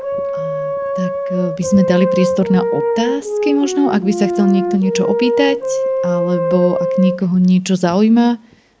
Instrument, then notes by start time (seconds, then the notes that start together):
horn
0.00 C#5
1.61 C5
2.41 A#4
3.21 G#4
3.60 F#4
4.01 F4
4.81 A#4
5.60 C5